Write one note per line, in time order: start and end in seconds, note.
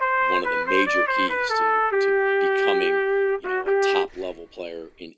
0.00 0.43 C5
0.44 0.65 B4
0.66 0.85 C5
0.85 1.07 D5
1.07 1.28 C5
1.29 1.49 B4
1.49 1.91 A4
1.91 3.41 G4
3.44 3.65 F#4
3.66 4.09 G4